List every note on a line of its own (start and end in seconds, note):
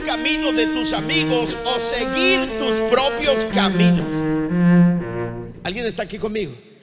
0.00 0.97 D#4
0.97 1.47 D#3
1.51 1.99 A#3
1.99 2.48 C4
2.48 2.97 A3
2.99 3.24 A#3
3.25 3.50 A3
3.52 3.72 G3
3.72 3.97 F3
4.00 4.49 D#3
4.49 4.99 F3
4.99 5.49 A#2